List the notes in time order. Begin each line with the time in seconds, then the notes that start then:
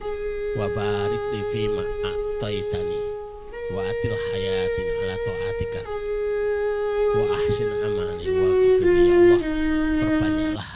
0.00 G#4
3.52 A#4
5.85 G#4
8.25 F#4
8.82 F4
9.41 D#4